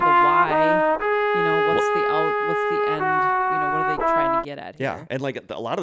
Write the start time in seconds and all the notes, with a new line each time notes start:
0.00 F4
0.50 D#4
0.99 G#4
2.99 F#4
3.99 E4